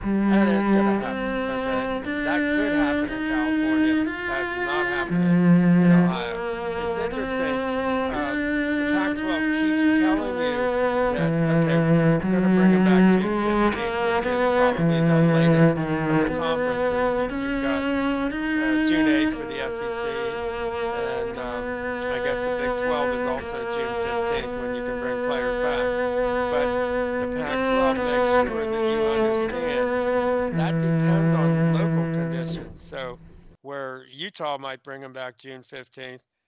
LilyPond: \new Staff \with { instrumentName = "cello" } { \time 4/4 \tempo 4 = 59 g4 c'4 d'4 dis'4 | f'4 f4 ais4 c'4 | d'4 dis'4 b4 e4 | fis4 gis8 ais8 b8 e4 dis8 |
b4 cis'4 dis'4 ais4~ | ais4 b2 ais4 | b2. c'8 b8 | a4 b4 e2 | }